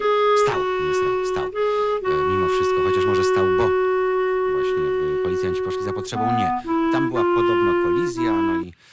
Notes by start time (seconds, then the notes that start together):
0.00 G#4
0.50 F#4
1.52 G#4
2.01 F#4
6.11 B3
6.64 E4
7.12 F4
8.13 E4